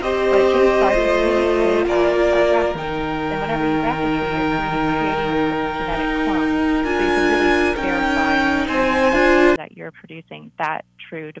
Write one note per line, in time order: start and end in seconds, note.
0.00 0.91 C4
0.00 0.93 G4
0.00 1.85 C5
0.00 1.84 D#5
0.93 1.85 A3
0.93 2.75 F4
1.85 2.74 A#3
1.85 8.66 A#4
1.85 2.76 D5
2.74 5.92 D#3
2.74 6.84 D#4
2.74 6.84 G5
5.93 6.84 D#4
6.84 7.75 D4
6.84 7.75 F4
6.84 7.75 G#5
7.76 8.67 C#4
7.76 9.12 D#4
7.76 8.67 G5
8.66 9.12 C4
8.66 9.56 C5
8.66 9.56 G#5
9.12 9.56 D4
9.12 9.56 F4